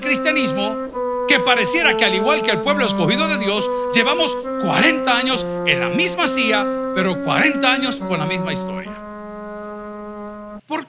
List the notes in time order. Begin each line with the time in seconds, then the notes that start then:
0.00 C4
0.92 B3
1.80 A3
2.65 G3
3.54 B3
4.42 C4
5.32 F3
6.19 C4
7.08 C#4
7.99 F#3
8.84 G#3